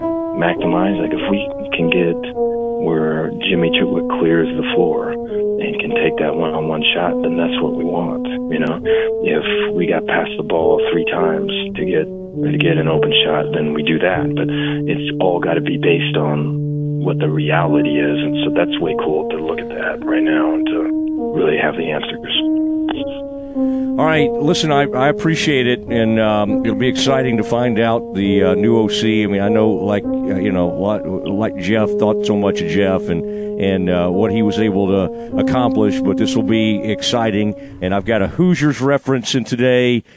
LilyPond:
\new Staff \with { instrumentName = "tuba" } { \time 4/4 \tempo 4 = 51 e'8 dis'8 cis'8 b8 ais4 b4 | ais8 gis8 ais4 b4. a8 | gis4 a8 g8 fis8 d8 a4 | d2. d'4 |
ais4 dis'4 ais4 dis'8 cis'8 | c'8 ais8 gis4 cis'8 c'8 ais4 | gis4 ais8 c'8 cis'4 gis4~ | gis4 ais4 c'4 cis'4 | }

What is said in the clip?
maximize. Like if we can get where Jimmy Chitwood clears the floor and can take that one-on-one shot, then that's what we want. You know, if we got past the ball three times to get to get an open shot, then we do that. But it's all got to be based on what the reality is, and so that's way cool to look at that right now and to really have the answers. All right, listen, I, I appreciate it, and um, it'll be exciting to find out the uh, new OC. I mean, I know, like uh, you know, lot, like Jeff thought so much of Jeff and and uh, what he was able to accomplish, but this will be exciting. And I've got a Hoosiers reference in today.